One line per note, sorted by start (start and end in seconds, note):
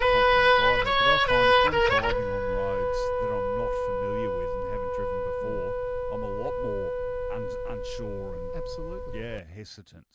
0.00 0.85 B4
0.85 1.27 C#5
1.27 1.70 B4
1.72 1.89 A#4
1.89 2.00 C#5
2.02 2.12 A#4
2.12 9.35 B4